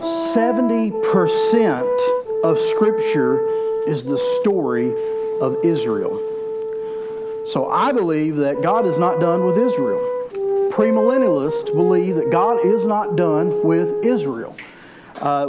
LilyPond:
\new Staff \with { instrumentName = "horn" } { \time 4/4 \tempo 4 = 134 e'2 a'2 | b'4 a'2.~ | a'4 b'4 a'2~ | a'1~ |
a'2. b'4~ | b'2. g'4 | c''4. ais'8 gis'4 ais'4~ | ais'4 gis'2. | }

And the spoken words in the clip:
70% of Scripture is the story of Israel. So I believe that God is not done with Israel. Premillennialists believe that God is not done with Israel. Uh,